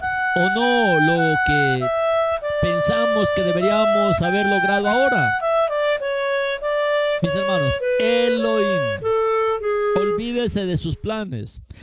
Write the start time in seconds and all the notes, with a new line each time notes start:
0.00 F#5
0.59 G5
1.17 F#5
1.79 E5
2.41 D5
3.59 E5
4.22 G5
4.82 F#5
5.41 E5
5.69 D5
6.00 C#5
6.61 D5
7.22 C#5
7.80 B4
8.38 C#5
9.01 A4
9.60 G#4